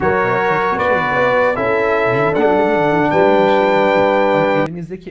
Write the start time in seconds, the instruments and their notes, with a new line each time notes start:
0.00 tuba F#3, trombone F#4, horn A#4, trumpet C#5
0.76 tuba B3, horn B4, trumpet D5
1.55 tuba C#4, trombone E4, horn A4, trumpet E5
2.31 tuba D4, trumpet F#5
2.37 trombone D4
3.11 tuba G3, horn B4, trumpet G5